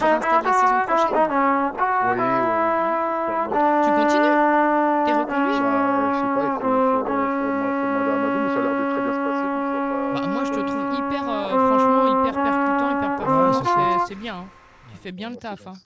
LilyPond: \new Staff \with { instrumentName = "trombone" } { \time 4/4 \tempo 4 = 136 dis'8 e'8 fis'4 e'8 dis'8 cis'4 | fis'4 e'2. | d'1 | cis'2. c'4 |
cis'1~ | cis'1~ | cis'2 c'2 | cis'2 c'4 f'4 | }